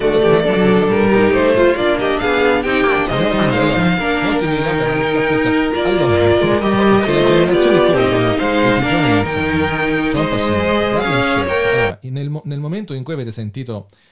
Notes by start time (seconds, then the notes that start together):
0.00 D3 A3 F#4 D5
0.21 E3 G4
0.43 F#3 D4 A4
0.87 G3 A#4
1.09 D#4 G4
1.29 A3 C5
1.55 F4
1.75 A#3 D4 D5
1.98 G4 D#5
2.19 B3 G#4 F5
2.62 C4 D#4 G4 G5
2.84 A#3 D4
3.07 G#3 D#4 C5 D#5
3.31 G3
3.51 G#3 F5
3.75 F3
3.98 A#3 D4 A#4
4.39 D#3 D#4 G5
5.28 D#4
5.72 A#3 F4 D5
6.40 G#3
6.61 G3 G4 D#5
7.04 A3 F4 C5
7.50 B3 G4 D5
7.93 C4 D#4 D#5
8.15 A#3
8.37 G#3 C5 F5
8.81 A#3 D4 A#4
9.23 D#3 D#4 G5
10.15 G#3 C5 D#5
10.58 G#4
10.99 C#4 C#5 F5
11.47 A#3 A#4 G5